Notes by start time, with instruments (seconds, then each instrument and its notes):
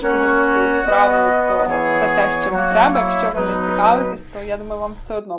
0.00 bassoon A#3, clarinet C#4, oboe F#4, flute C#5
0.83 clarinet B3, bassoon B3, flute D#5
1.67 bassoon E3, oboe G#4, flute C#5
2.50 bassoon F#3, clarinet A#3, oboe F#4
2.93 oboe E4
3.34 bassoon B2, clarinet F#3, oboe D#4, flute B4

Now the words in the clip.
шпигунською справою, то це те, що вам треба. Якщо ви не цікавитесь, то я думаю, вам все одно